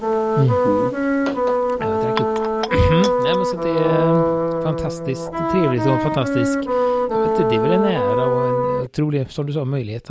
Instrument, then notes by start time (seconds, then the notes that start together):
bassoon
0.00 A3
0.47 B3
0.91 C#4
1.34 B3
1.78 A3
2.67 B3
3.55 E3
5.31 E4
5.76 D#4
6.20 C#4
6.65 B3
7.08 A3
7.93 B3